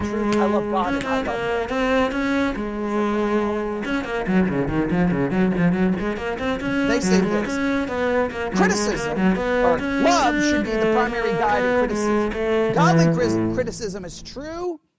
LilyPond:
\new Staff \with { instrumentName = "cello" } { \time 4/4 \tempo 4 = 141 gis2 cis'8 c'8 ais4 | c'4 cis'4 gis2~ | gis4 cis'8 ais8 fis8 cis8 dis8 f8 | cis8 fis8 f8 fis8 gis8 ais8 c'8 cis'8~ |
cis'8 fis8 gis8 cis'4 b4 ais8 | fis8 gis8 ais8 fis8 b4 cis'4 | d'4 a4 ais4 b4 | gis4 a4 e4 a,4 | }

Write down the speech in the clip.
truth, I love God, and I love them." it's like, well, yeah, okay, maybe, maybe. They say this criticism or love should be the primary guide in criticism. Godly criticism is true